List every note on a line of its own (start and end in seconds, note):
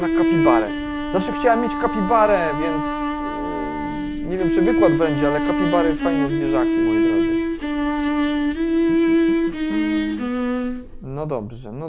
0.00 0.65 E4
0.67 4.38 D4
4.39 5.01 E4
5.01 5.98 D4
5.99 6.29 C#4
6.29 7.58 E4
7.61 8.55 D4
8.55 9.52 E4
9.52 10.17 D#4
10.18 10.83 B3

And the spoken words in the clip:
na kapibarę. Zawsze chciałem mieć kapibarę, więc yy, nie wiem, czy wykład będzie, ale kapibary fajne zwierzaki, moi drodzy. No dobrze, no